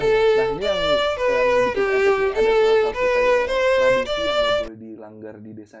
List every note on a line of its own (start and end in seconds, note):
0.00 0.58 A4
0.61 1.16 D5
1.16 1.74 B4
1.74 2.32 G4
2.34 2.93 A4
2.94 3.47 B4
3.47 4.05 C5
4.05 4.64 D5